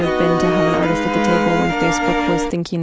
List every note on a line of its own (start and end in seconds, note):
0.00 0.43 B3
0.00 1.67 D#4
0.00 0.82 F#4
0.00 0.82 D#5
0.47 0.88 A#3
0.82 1.65 B4
0.82 2.49 F5
0.88 1.71 G#3
1.68 2.50 A#3
1.68 2.50 D4
1.68 2.50 A#4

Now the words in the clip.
have been to have an artist at the table when Facebook was thinking